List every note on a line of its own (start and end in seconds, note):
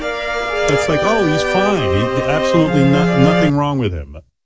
0.00 0.87 A#3
0.00 0.44 A#4
0.00 1.74 D5
0.00 0.88 F5
0.48 0.87 G#4
0.87 1.74 B3
0.87 2.61 G4
0.87 1.75 G5
1.76 2.64 C4
1.76 3.06 C5
1.76 2.64 D#5
2.64 3.50 F3
2.64 3.50 G#4
2.64 3.50 F5
3.06 3.50 D5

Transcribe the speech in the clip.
That's like, oh, he's fine. He absolutely not, nothing wrong with him.